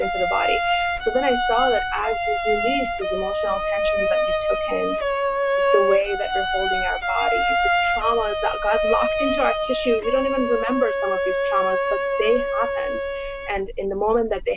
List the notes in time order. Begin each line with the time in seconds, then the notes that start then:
0.00 F5
1.00 F#5
2.02 F5
3.01 D#5
5.00 C#5
6.05 F#5
7.01 F5
8.01 D#5
10.02 C#5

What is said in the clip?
into the body. So then I saw that as we release these emotional tensions that we took in, this, the way that we're holding our body, this traumas that got locked into our tissue. We don't even remember some of these traumas, but they happened. And in the moment that they